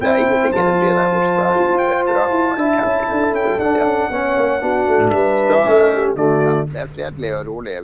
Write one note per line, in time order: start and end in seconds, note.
0.00 0.52 C4
0.00 0.51 E4
0.00 2.56 C5
0.00 0.51 G5
0.52 1.54 F3
0.52 2.57 F4
0.52 1.78 A5
1.54 2.30 F4
1.78 2.03 G5
2.06 3.34 A5
2.30 2.55 E4
2.55 2.81 D4
2.55 3.60 E4
2.55 3.08 E5
2.83 3.09 C#4
3.08 3.32 D4
3.08 4.10 A4
3.32 3.58 C#4
3.32 3.59 G5
3.58 3.83 D4
3.58 4.11 D4
3.58 5.09 F#5
3.83 4.09 C#4
4.10 4.35 B3
4.10 4.60 C#4
4.10 4.62 C#5
4.36 4.61 A#3
4.60 4.87 B3
4.60 5.62 D4
4.60 5.13 F#4
4.87 5.12 A3
5.09 5.63 G3
5.09 5.64 B4
5.09 6.12 E5
5.64 6.15 A3
5.64 6.15 C#4
5.64 5.92 A4
5.94 6.17 G4
6.15 6.66 D3
6.15 6.67 A3
6.15 6.68 F#4
6.15 6.67 D5